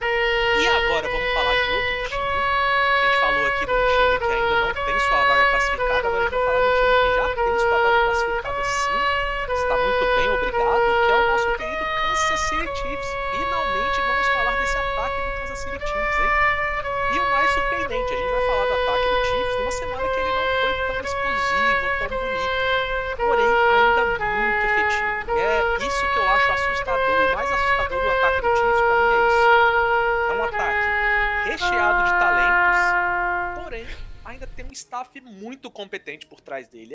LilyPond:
\new Staff \with { instrumentName = "oboe" } { \time 4/4 \tempo 4 = 57 ais'4 b'4 cis''4. b'8 | ais'8 cis''4 b'16 ais'16 b'4 ais'4 | cis''4 b'4 ais'4 dis''4 | cis''2. d''4 |
cis''4 b'2 c''4 | cis''4 c''4 ais'4 gis'4 | ais'8 cis''4 c''8 cis''8 c''8 ais'4~ | ais'4 gis'4 f'2 | }